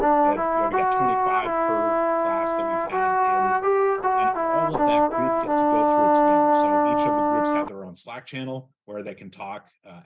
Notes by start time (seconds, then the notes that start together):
0.00 D4
0.36 E4
0.72 F#4
1.44 E4
2.91 F#4
3.62 G4
4.03 F#4
4.35 E4
4.77 D4
5.10 E4
5.46 D4